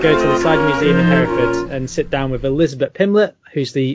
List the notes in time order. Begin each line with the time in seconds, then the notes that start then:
0.00 A3 C4 F4 F5
0.19 D#5
0.41 A#3 C#4 A#4
0.62 A#4
0.83 F3 D#4 C5
1.07 A4
1.23 A#2 C#4 F4 A#4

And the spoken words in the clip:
go to the Cider Museum in Hereford and sit down with Elizabeth Pimblett, who's the